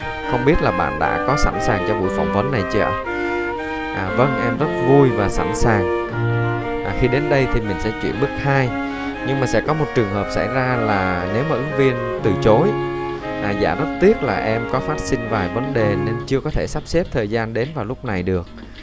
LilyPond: <<
  \new Staff \with { instrumentName = "trumpet" } { \time 4/4 \tempo 4 = 118 g''4 gis''4 g''8 f''8 dis''4 | d''4 dis''4 f''4 g''4 | f''4 dis''4 d''8 c''8 d''4 | ais'4 f''2 fis''4 |
gis''4 f''8 fis''8 gis''4 fis''4~ | fis''4 f''4 dis''2 | cis''2 dis''4 f''4~ | f''4 dis''2 cis''4 | }
  \new Staff \with { instrumentName = "flute" } { \time 4/4 ais'4 c''4 d''4 g'8 a'8 | b'4 c''4 ais'2 | c''4 a'4 ais'8 a'8 ais'4 | f'4 ais'2. |
gis'2. cis''4 | dis''4. cis''4. c''4 | gis'1 | ais'2 gis'2 | }
  \new Staff \with { instrumentName = "viola" } { \time 4/4 dis'2 d'4 dis'8 f'8 | g'2 f'4 dis'4 | c'4 f'4. dis'8 f'4 | d'4. dis'8 f'8 d'8 dis'4~ |
dis'4 cis'4 dis'4 ais'4 | gis'2 ais'4 gis'8 fis'8 | f'2 dis'4 cis'4~ | cis'2 c'4 f'4 | }
  \new Staff \with { instrumentName = "double bass" } { \time 4/4 dis'8 d'8 c'4 b4 c'4 | g4 c'4 d'4 dis'4 | a4 f4 ais2 | ais,4 ais8 c'8 d'8 ais8 dis'4 |
c'4 cis'4 c'4 ais4 | c'4 cis'4 fis4 gis4 | cis2 c'4 cis'8 c'8 | ais8 gis8 fis4 gis4 cis4 | }
>>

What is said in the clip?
Không biết là bạn đã có sẵn sàng cho buổi phỏng vấn này chưa ạ? À, vâng, em rất vui và sẵn sàng. À, khi đến đây thì mình sẽ chuyển bước 2. Nhưng mà sẽ có một trường hợp xảy ra là nếu mà ứng viên từ chối À, dạ rất tiếc là em có phát sinh vài vấn đề nên chưa có thể sắp xếp thời gian đến vào lúc này được.